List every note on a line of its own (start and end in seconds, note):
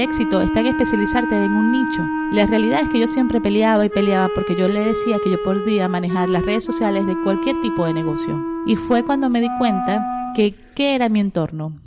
0.00 3.85 D#4
3.88 6.05 G#4
6.05 6.60 F#4
6.63 9.37 E4
9.37 10.47 B3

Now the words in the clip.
éxito está en especializarte en un nicho. La realidad es que yo siempre peleaba y peleaba porque yo le decía que yo podía manejar las redes sociales de cualquier tipo de negocio. Y fue cuando me di cuenta que qué era mi entorno